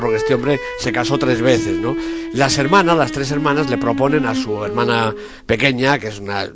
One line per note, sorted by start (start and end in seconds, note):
0.00 0.40 A4
0.44 0.82 B4
0.82 2.43 E4
2.43 2.81 D#4
2.81 3.01 E4
3.01 3.21 D#4
3.26 4.04 C#4
4.04 4.44 C4
4.44 5.25 G#3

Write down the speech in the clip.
porque este hombre se casó tres veces, ¿no? Las hermanas, las tres hermanas, le proponen a su hermana pequeña, que es una